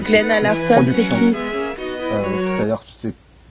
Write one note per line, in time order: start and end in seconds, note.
0.00 0.44 B3
0.00 0.44 D#4
0.00 1.09 B4
0.00 0.43 F#5
0.43 0.89 E3
0.43 0.68 E4
0.43 0.88 G#5
0.68 0.90 D#4
0.89 1.34 F#3
0.89 1.32 C#4
0.89 1.32 F#5
1.09 1.31 A#4
1.31 1.54 G#3
1.31 1.51 B3
1.31 1.75 G#4
1.31 1.76 E5
1.51 1.76 A#3
1.51 1.73 C#4
1.77 2.21 B3
1.77 1.99 D#4
1.77 1.98 F#4
1.77 2.22 D#5
1.98 2.20 E4
1.98 2.42 B4
2.20 2.64 F#3
2.20 2.64 F#4
2.20 2.64 C#5
2.44 2.64 A#4